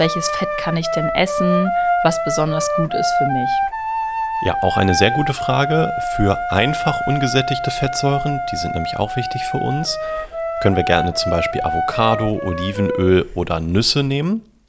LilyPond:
\new Staff \with { instrumentName = "flute" } { \time 4/4 \tempo 4 = 146 d''2 e''4 d''4 | f''4 e''4 d''4 f''4 | g''4 a''2 g''4~ | g''4 f''2.~ |
f''1~ | f''2 fis''2 | dis''4 e''4 fis''4 e''4 | fis''4 dis''4 cis''4 b'4 | }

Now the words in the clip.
Welches Fett kann ich denn essen, was besonders gut ist für mich? Ja, auch eine sehr gute Frage. Für einfach ungesättigte Fettsäuren, die sind nämlich auch wichtig für uns, können wir gerne zum Beispiel Avocado, Olivenöl oder Nüsse nehmen.